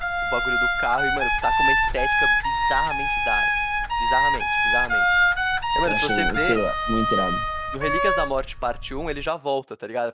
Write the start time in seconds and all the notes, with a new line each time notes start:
0.00 F5
0.97 F#5
1.19 G#5
1.41 A5
1.96 G#5
2.43 A#5
2.89 G#5
3.89 A#5
4.39 G#5
4.89 F5
5.35 F#5
5.62 A#5
5.86 G#5
6.07 F#5
6.34 F5
6.55 D#5
7.79 C#5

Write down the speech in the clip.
o bagulho do carro e, mano, tá com uma estética bizarramente dark. Bizarramente, bizarramente. E, mano, se você muito vê. Muito irado. No Relíquias da Morte, parte 1, ele já volta, tá ligado?